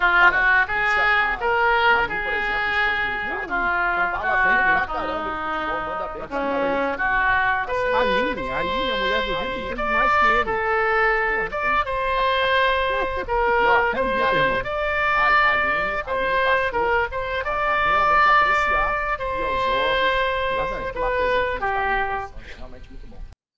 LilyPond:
\new Staff \with { instrumentName = "oboe" } { \time 4/4 \tempo 4 = 86 f'8 fis'8 gis'4 ais'4 gis'4~ | gis'4 f'4 fis'4 dis'4~ | dis'4 cis'4 fis'4 b'4 | c''2 d''4 a'4~ |
a'8 d''8 c''2 ais'4 | c''4 d''2 c''4 | ais'8 c''8 d''2~ d''8 c''8~ | c''2 b'4 g'4 | }